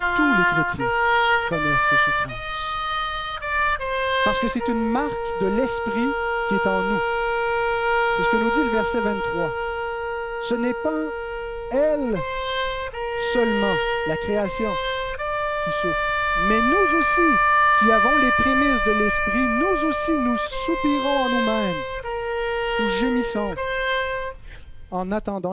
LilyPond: \new Staff \with { instrumentName = "oboe" } { \time 4/4 \tempo 4 = 79 f'4 ais'4 d''4 dis''4~ | dis''8 d''8 c''4 ais'2~ | ais'1~ | ais'1 |
c''4 ais'2 c''4 | d''1~ | d''2. c''4~ | c''4 ais'2 c''4 | }